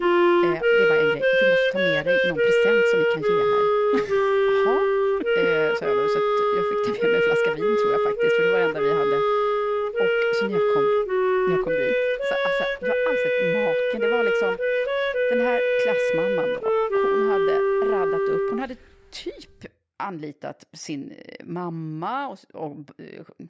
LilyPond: \new Staff \with { instrumentName = "clarinet" } { \time 4/4 \tempo 4 = 103 f'4 ais'4 c''4 cis''8 c''8 | ais'4. gis'4. g'4~ | g'4 ais'4 gis'2 | ais'4 gis'4 ais'4 gis'4~ |
gis'4 ais'4 gis'4 fis'4 | b'4 cis''4 b'2 | ais'4 b'8 cis''8 b'2~ | b'8 a'8 g'2. | }